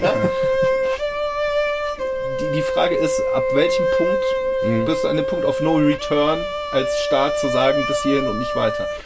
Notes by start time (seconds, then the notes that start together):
0.00 C5
0.98 D5
1.99 C5
5.99 D5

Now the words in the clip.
ja. die, die Frage ist, ab welchem Punkt Mhm. bist du an dem Punkt of No Return als Staat zu sagen, bis hierhin und nicht weiter.